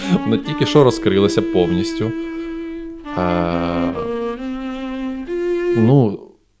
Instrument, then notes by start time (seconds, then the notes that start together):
viola
0.00 C#4
0.44 D4
0.87 E4
3.04 D4
3.50 C4
3.93 A#3
4.37 C4
5.27 F4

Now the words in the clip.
Вона тільки що розкрилася повністю. А, Ну,